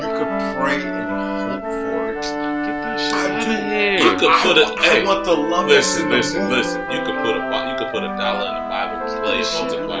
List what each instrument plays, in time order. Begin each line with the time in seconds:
0.00 bassoon A3, clarinet C#4, oboe A4, flute E5
0.28 bassoon G3
0.53 bassoon F#3, clarinet D4, flute D5
0.82 flute E5
1.07 bassoon G3, oboe B4
1.60 bassoon A3, clarinet C#4, oboe A4
2.10 bassoon D3, clarinet D4, flute F#5
3.72 bassoon D4
3.98 bassoon C#4
4.23 bassoon B3, oboe B4
4.48 bassoon A3
4.74 bassoon G#3, clarinet E4, flute E5
5.02 flute D5
5.28 bassoon A3, oboe A4, flute C5
5.55 bassoon G3
5.81 bassoon F#3, clarinet D4
6.30 bassoon G3, oboe G4, flute B4
6.61 bassoon F3
6.85 bassoon E3, clarinet C4, flute C5
7.13 bassoon D3
7.39 bassoon C3, flute E5
7.91 bassoon G3, clarinet B3, flute D5
8.20 oboe F4
8.43 bassoon G#3, oboe E4, flute E5
8.98 bassoon A3, flute C5
9.24 clarinet A3
9.50 bassoon E3, flute B4
9.77 clarinet G#3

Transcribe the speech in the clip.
you could pray and hope for it. Get that shit I out do. of here. You could put a- wa- I hey, want the love that's listen, the listen, movie. listen. You could put a you could put a dollar in the Bible and Get play and multiply.